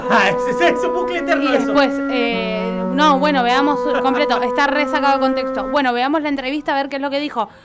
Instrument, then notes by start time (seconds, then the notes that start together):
bassoon
0.00 B3
1.14 C#4
2.31 F#3
3.46 B3
4.63 C4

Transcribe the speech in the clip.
Ah, es, es- es un bucle eterno Y eso. después, eh, no, bueno, veamos completo, está re sacado de contexto. Bueno, veamos la entrevista a ver qué es lo que dijo.